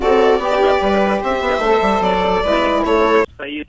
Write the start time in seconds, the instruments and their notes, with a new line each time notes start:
0.00 bassoon C4, saxophone F#4, viola A4, violin D5
0.38 bassoon B3, saxophone G4, viola G4
0.80 bassoon G3, viola B4
1.20 bassoon C4, viola C5, violin E5
1.41 bassoon B3
1.58 bassoon A3
1.65 saxophone A4
1.81 bassoon G3
2.00 bassoon F#3, violin D5
2.42 bassoon G#3, saxophone E4, viola B4
2.84 bassoon A3, viola A4, violin C#5